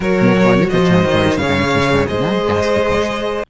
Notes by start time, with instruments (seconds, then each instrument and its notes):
0.00 cello F#3, viola F#4, violin A#4 C#5
0.69 cello F3, violin C5 D#5
1.04 cello D#3
1.36 cello C#3, viola G#4, violin C#5 F5
2.07 cello G#3, violin C5 D#5